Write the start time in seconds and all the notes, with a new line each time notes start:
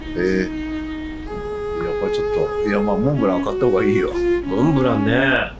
0.00 D#4
1.26 G#4
3.15 C#4
3.48 F#4
4.13 F4
4.43 C#4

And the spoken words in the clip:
えー。いやこれちょっといやまあモンブラン買った方がいいよ。モンブランね。